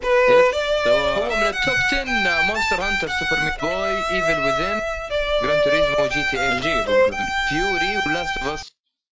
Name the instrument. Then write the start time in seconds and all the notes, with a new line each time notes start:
violin
0.03 B4
0.52 D5
1.29 E5
1.52 F#5
2.06 G5
2.54 A5
2.80 G5
3.07 F#5
3.58 E5
5.10 D5
6.09 G5
6.35 F5
6.61 E5
6.86 C5
7.11 G5